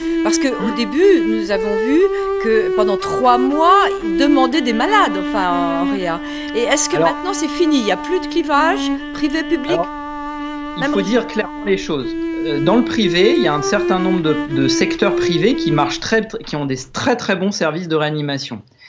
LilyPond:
\new Staff \with { instrumentName = "viola" } { \time 4/4 \tempo 4 = 120 e'4 d'4 e'4 a'4 | g'4 fis'4 g'8 fis'8 g'4 | e'4 d'2 cis'4 | d'1~ |
d'4 cis'4 d'2~ | d'1 | e'2 f'4 g'8 f'8 | e'8 d'8 e'4 f'4 e'4 | }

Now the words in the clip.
Parce que au mmh. début, nous avons vu que pendant trois mois, ils demandaient des malades, enfin en réa. Et est-ce que maintenant c'est fini? Il n'y a plus de clivage Privé, public Il faut dire clairement les choses. Euh, dans le privé, il y a un certain nombre de, secteurs privés qui marchent très, qui ont des très très bons services de réanimation.